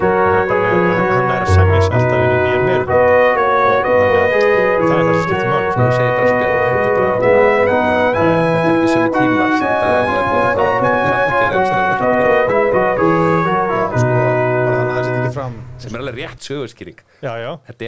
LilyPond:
<<
  \new Staff \with { instrumentName = "trumpet" } { \time 4/4 \tempo 4 = 125 cis''1 | b'2 dis''4 cis''4 | dis''2 cis''2 | dis''2. e''4 |
fis''4 gis''2 fis''4 | gis''2 ais''8 gis''4. | fis''4 dis''4 e''8 dis''8 cis''4~ | cis''4 b'2. | }
  \new Staff \with { instrumentName = "horn" } { \time 4/4 ais'4 b'2 ais'4 | fis'2 b'4 cis''4 | b'2. ais'4 | b'1~ |
b'1 | dis''4 cis''2.~ | cis''4 b'2. | ais'4 fis'2. | }
  \new Staff \with { instrumentName = "trombone" } { \time 4/4 fis'4 gis'4 fis'4. e'8 | dis'2 fis'2~ | fis'4 gis'2 fis'4~ | fis'2. b4 |
dis'4 e'2 fis'4~ | fis'4 f'4 fis'4. f'8 | fis'2 e'8 fis'8 gis'4 | fis'8 e'8 dis'2. | }
  \new Staff \with { instrumentName = "tuba" } { \time 4/4 fis4. f8 fis4 fis,4 | b,2 b4 ais4 | b8 ais8 gis8 fis8 e4 fis4 | b,4 b8 ais8 gis8 fis8 gis4 |
b4 e4 e'4 dis'4 | cis'8 b8 cis'8 b8 ais8 b8 cis'4 | fis4 b8 ais8 gis8 fis8 e4 | fis4 b,2. | }
>>